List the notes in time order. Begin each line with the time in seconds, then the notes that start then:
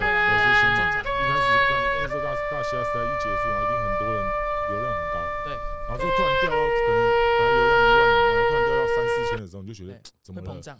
0.00 G#4
1.04 C#5
2.08 D5
5.98 C5
6.50 A#4